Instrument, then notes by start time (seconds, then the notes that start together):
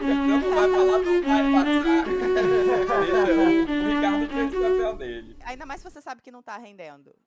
viola
0.00 C#4
0.41 F#4
1.04 F4
1.22 C#4
1.63 D4
1.83 E4
2.05 F#4
2.87 G4
3.07 F#4
3.26 E4
3.66 D4
4.30 C#4
4.52 F#4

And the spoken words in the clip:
você não vai falar, não vai passar. Deixa, o, o Ricardo fez o papel dele. Ainda mais se você sabe que não tá rendendo.